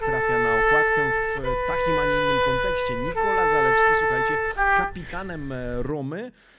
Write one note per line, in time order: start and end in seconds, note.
0.00 1.40 A4
1.43 3.15 B4
3.15 4.54 A4
4.56 4.91 G4